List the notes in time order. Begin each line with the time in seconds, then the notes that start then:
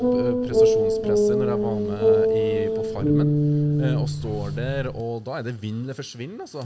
0.00 B3
0.53 A3
1.02 G#3
1.98 A3
3.00 D3